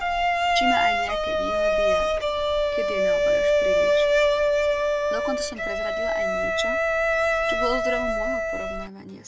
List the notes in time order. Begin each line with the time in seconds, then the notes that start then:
0.00 F5
1.08 D#5
2.20 D5
5.57 E5